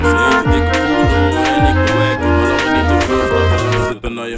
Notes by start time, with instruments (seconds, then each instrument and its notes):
0.00 bassoon A#3, clarinet D4, oboe F4, flute A#4
0.21 bassoon A3, clarinet C4
0.42 bassoon A#3, clarinet D4, oboe A#4, flute F5
0.66 bassoon C4, clarinet D#4
0.88 bassoon D4, clarinet F4
1.09 bassoon A#3, clarinet D4
1.30 bassoon D#4, clarinet D#4, flute G5
1.50 bassoon D4
1.74 bassoon C4, oboe C5, flute G#5
2.19 bassoon D4, clarinet F4, oboe A#4
2.61 clarinet D#4, bassoon D#4, flute G5
2.83 bassoon D4, clarinet F4, flute F5
3.06 bassoon C4, clarinet G4, oboe C5, flute D#5
3.28 bassoon A#3
3.48 bassoon G#3, clarinet F#4
3.70 oboe A#4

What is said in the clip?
Ze heeft een dikke culo en ik bewerken. Maar laat me niet te veel praten, laat me zitten naar je.